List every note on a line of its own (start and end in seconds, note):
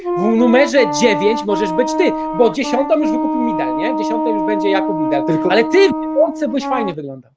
0.00 0.34 F4
0.34 0.71 E4
0.73 1.45 D4
1.45 2.55 D#4
2.59 2.95 D4
2.95 6.56 D#4
6.56 6.92 C#4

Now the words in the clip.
W numerze 9 możesz być ty, bo dziesiątą już wykupił Midel, nie? W dziesiątej już będzie Jakub Midel. Tylko... Ale ty w dziewiątce byś fajnie wyglądał.